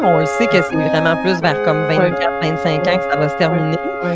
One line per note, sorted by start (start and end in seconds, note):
0.00 0.69 C#4
0.00 0.70 G#4
0.00 0.69 C#5
0.00 0.70 F5
0.70 1.39 C4
0.70 1.41 D#4
0.70 1.41 D#5
0.70 1.39 G#5
1.39 2.08 G#3
1.39 4.14 G#4
1.39 2.09 C5
1.39 2.10 F#5
2.09 4.14 C#4
2.09 4.14 C#5
2.09 4.14 F5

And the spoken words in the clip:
On le sait que c'est vraiment plus vers comme 24, 25 ans que ça va se terminer.